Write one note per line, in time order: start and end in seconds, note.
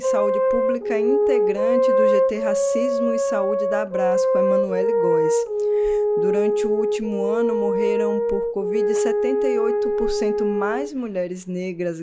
0.00 0.78 C5
0.80 1.55 G#4
1.55 2.33 C5
2.33 3.89 C#5
3.91 4.68 C5
4.68 5.46 A#4
5.46 7.02 G#4
7.02 8.58 A#4
8.58 10.92 G#4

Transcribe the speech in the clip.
saúde pública e integrante do GT Racismo e Saúde da Abrasco, Emanuele Góes. Durante o último ano, morreram por Covid 78% mais mulheres negras